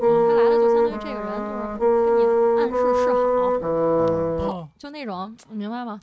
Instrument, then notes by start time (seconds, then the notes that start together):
bassoon
0.00 A#3
0.89 G#3
1.79 A#3
2.69 B3
3.61 E3